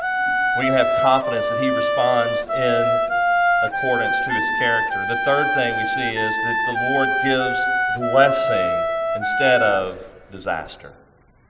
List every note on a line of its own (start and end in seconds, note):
0.00 0.61 F#5
0.62 1.22 E5
1.22 2.44 D5
2.47 3.08 E5
3.08 3.69 F5
3.70 4.28 G5
4.28 4.89 A5
4.89 6.11 G5
6.14 6.73 A5
6.73 7.35 G5
7.37 7.99 F#5
7.99 9.19 E5
9.19 9.81 F#5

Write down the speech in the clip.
We can have confidence that He responds in accordance to His character. The third thing we see is that the Lord gives blessing instead of disaster.